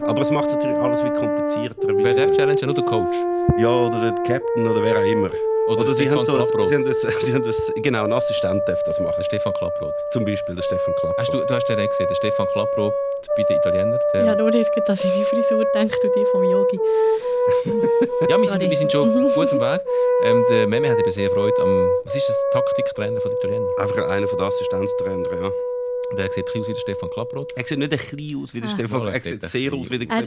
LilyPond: \new Staff \with { instrumentName = "horn" } { \time 4/4 \tempo 4 = 68 d'2 g'4 f'4~ | f'4 ais'4 a'2~ | a'4 d''2. | cis''2. d''4~ |
d''4 cis''4 b'4 a'8 b'8 | ais'8 b'8 cis''4. b'4 ais'8 | b'4 cis''4 b'2~ | b'1 | }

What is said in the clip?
Aber es macht es natürlich alles wie komplizierter. Wie Wer darf Challenge? Nur der Coach. ja, oder der Captain oder wer auch immer. Oder Oder, sie, haben so, Klapproth. sie haben das, sie haben das, genau, ein Assistent darf das machen. Der Stefan Klapproth. Zum Beispiel der Stefan Klapp. Hast du, du hast den nicht gesehen, der Stefan Klapproth bei den Italienern. Der, Ja, nur jetzt an seine Frisur denkt und die vom Yogi. Ja, wir sind, wir sind schon auf gutem Weg. Ähm, der Meme hat eben sehr Freude am, was ist das, Taktiktrainer von den Italienern. Einfach einer von den Assistenztrainern, ja. Der sieht ein aus wie der Stefan Klapproth. Er sieht nicht ein bisschen aus wie der Ah. Stefan, er sieht sehr aus wie der